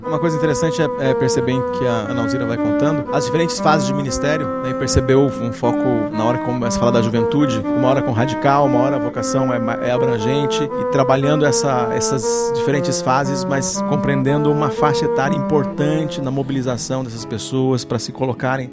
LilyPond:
\new Staff \with { instrumentName = "bassoon" } { \time 4/4 \tempo 4 = 118 b2 ais4 b4 | cis'4 d'4 b4 g4 | c'2. d'4 | dis'4 g4 ais8 c'8 d'4 |
dis'4 d'4 c'4. ais8 | a4 b4 c'8 ais8 a4 | ais4 f4 fis4 g4 | a4 ais4 g4 f4 | }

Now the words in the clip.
Uma coisa interessante é, é perceber que a Ana Alzira vai contando as diferentes fases de ministério, né, e percebeu um foco na hora que começa a falar da juventude, uma hora com radical, uma hora a vocação é, é abrangente, e trabalhando essa, essas diferentes fases, mas compreendendo uma faixa etária importante na mobilização dessas pessoas para se colocarem